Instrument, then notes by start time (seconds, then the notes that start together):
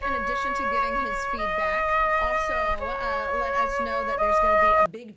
flute
0.01 C#5
1.37 D#5
2.79 C#5
4.17 D#5